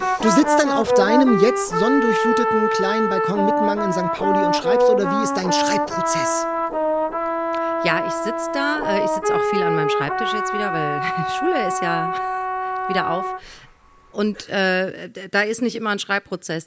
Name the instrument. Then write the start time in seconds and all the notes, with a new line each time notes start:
trombone
0.00 F#4
0.22 E4
0.43 D4
0.64 C#4
0.85 B3
1.06 D4
1.26 G4
1.71 A4
3.34 D4
3.76 E4
4.21 D4
4.62 B3
5.01 C#4
5.46 D4
5.89 E4
6.71 D#4
7.11 E4
8.82 D#4
9.22 G#4
10.08 F#4